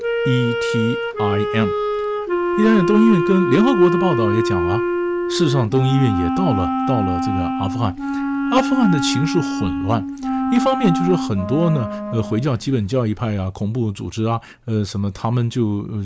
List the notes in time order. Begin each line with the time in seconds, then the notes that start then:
0.00 A#4
1.14 G#4
2.27 F4
5.68 C4
7.96 C#4
10.18 C4
11.32 G#3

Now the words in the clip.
，E T I M。一旦有东伊运跟联合国的报道也讲啊，事实上，东伊运也到了到了这个阿富汗。阿富汗的情势混乱，一方面就是很多呢，呃，回教基本教义派啊，恐怖组织啊，呃，什么他们就